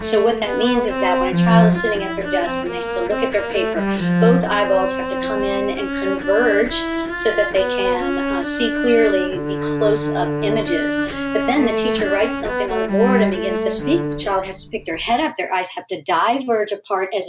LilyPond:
\new Staff \with { instrumentName = "cello" } { \time 4/4 \tempo 4 = 135 a4 b4 c'4 f4 | f'8 e'8 d'8 c'8 ais4 c'8 ais8 | a8 g8 f4 c'2~ | c'4 cis'4 d'4 e'4 |
f'4 b4 cis'4 d'4~ | d'4 d2. | d'4 cis'4 a4 d'8 cis'8 | b8 a8 g4 a4 d4 | }